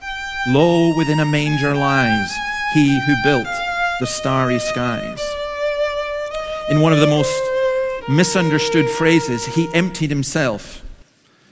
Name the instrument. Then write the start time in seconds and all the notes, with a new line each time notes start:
violin
0.00 G5
0.58 A#5
1.45 G#5
1.74 G5
2.29 G#5
2.87 G5
3.44 F5
4.01 D#5
5.17 D5
6.30 D#5
6.87 D5
7.16 C5
8.01 A#4